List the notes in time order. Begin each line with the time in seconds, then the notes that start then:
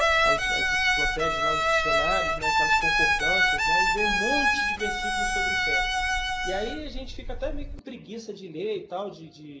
0.00 E5
0.38 F#5
1.19 E5
2.41 A5
2.81 G#5
3.19 F#5
3.58 A5
3.97 G#5
4.79 F#5